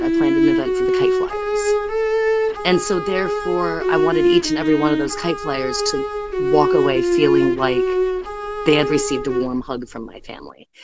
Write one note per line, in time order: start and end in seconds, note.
0.00 0.63 E4
0.63 1.26 F#4
1.29 1.89 G#4
1.89 2.52 A4
2.54 3.80 G#4
3.80 4.10 F#4
4.10 4.41 F4
4.44 5.07 D#4
5.08 6.32 G#4
6.32 6.92 F#4
6.92 7.56 F4
7.58 8.21 F#4
8.24 9.29 G#4
9.29 9.45 F#4